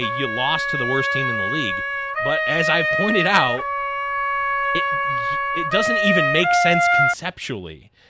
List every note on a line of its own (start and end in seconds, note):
0.00 2.14 C#5
2.14 3.57 D#5
3.57 5.70 C#5
5.70 6.42 D#5
6.42 7.14 F5